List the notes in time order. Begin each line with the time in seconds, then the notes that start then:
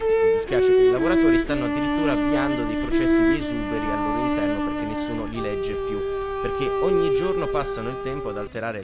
0.00 A4
0.48 F#4
0.97 E4
1.47 D4
2.90 E4
3.39 D4
5.35 G4